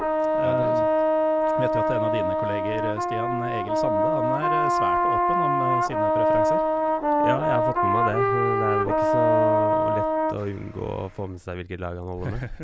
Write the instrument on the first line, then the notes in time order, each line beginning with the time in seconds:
trombone
0.00 D#4
2.95 F4
3.67 D#4
4.41 F4
5.90 D#4
7.01 D4
7.38 D#4
7.74 F4
8.12 G4
8.88 D#4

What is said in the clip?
Ja, det er sant. Vet jo at en av dine kolleger, Stian Egil Sande, han er eh, svært åpen om eh, sine preferanser. Ja, jeg har fått med meg det. Eh, det er vel ikke så lett å unngå å få med seg hvilket lag han holder med.